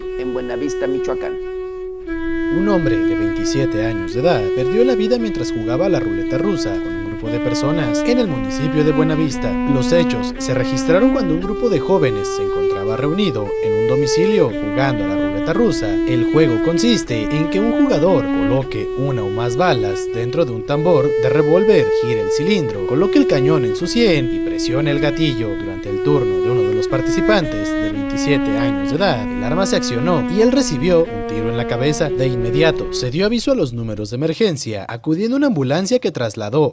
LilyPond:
\new Staff \with { instrumentName = "viola" } { \time 4/4 \tempo 4 = 58 fis'2 e'2 | fis'4 e'2 d'4 | c'4 b4 c'4 g'4~ | g'4 a'4 d'4 e'4~ |
e'8 d'4 cis'8 fis'2 | a'2 fis'4 e'4~ | e'4 fis'4 e'8 dis'8 cis'4 | b2 ais4 fis4 | }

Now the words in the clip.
en Buenavista, Michoacán. Un hombre de 27 años de edad perdió la vida mientras jugaba a la ruleta rusa con un grupo de personas en el municipio de Buenavista. Los hechos se registraron cuando un grupo de jóvenes se encontraba reunido en un domicilio jugando a la ruleta rusa. El juego consiste en que un jugador coloque una o más balas dentro de un tambor de revólver, gire el cilindro, coloque el cañón en su sien y presione el gatillo. Durante el turno de uno de los participantes de 27 años de edad, el arma se accionó y él recibió un tiro en la cabeza. De inmediato se dio aviso a los números de emergencia, acudiendo una ambulancia que trasladó